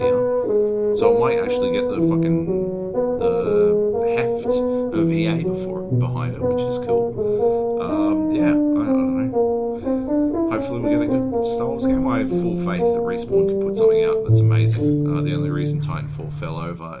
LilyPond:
\new Staff \with { instrumentName = "tuba" } { \time 4/4 \tempo 4 = 122 b4 gis4 ais4 b4 | e4 fis4 b8 ais8 gis4 | ais4 b4 e4 fis4 | b,4 b4 ais8 gis8 ais4 |
dis'4 d'4 c'4 ais4 | c'8 d'8 e'8 cis'8 d'8 c'8 ais4 | c'4 f4 ais4 g4 | a4 a,4 d2 | }